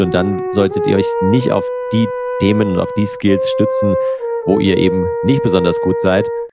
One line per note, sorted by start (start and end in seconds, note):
0.01 0.70 F#4
0.70 0.93 G#4
0.93 1.38 A#4
1.38 3.24 B4
3.26 4.19 C5
4.19 4.42 A#4
4.42 4.64 A4
4.64 6.49 A#4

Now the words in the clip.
Und dann solltet ihr euch nicht auf die Themen und auf die Skills stützen, wo ihr eben nicht besonders gut seid,